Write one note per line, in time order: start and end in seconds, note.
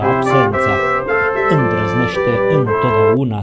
0.00 0.52 C3
0.00 0.26 E4
0.00 0.51 G4
0.00 0.24 C5
0.24 0.52 F4
0.24 0.51 D5
0.51 0.78 C4
0.51 1.05 G4
0.51 2.11 C5
0.51 1.05 E5
0.78 1.05 B3
1.06 1.33 A3
1.06 2.13 A4
1.06 1.34 F5
1.35 1.60 G3
1.35 1.57 E5
1.57 2.13 F3
1.57 2.63 D5
2.12 2.65 G3
2.12 2.66 G4
2.12 2.65 B4
2.65 3.17 A3
2.65 3.17 E4
2.65 3.17 A4
2.65 3.17 C5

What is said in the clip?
absența. Îndrăznește întotdeauna